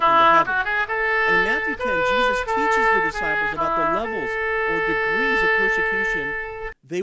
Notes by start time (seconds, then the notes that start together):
0.00 E4
0.46 F#4
0.64 G#4
0.87 A4
1.79 B4
2.46 A4
3.13 G#4
3.55 E4
4.03 A4